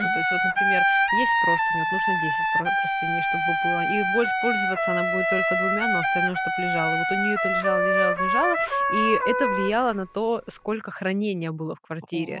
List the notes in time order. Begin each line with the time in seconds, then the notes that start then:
0.00 F#5
0.55 G5
1.08 A#5
1.57 A5
2.65 G5
4.22 F#5
4.75 E5
5.80 F#5
6.03 G5
6.34 F#5
7.35 E5
7.63 D5
8.16 C#5
8.42 D5
8.54 E5
8.70 C#5
9.20 B4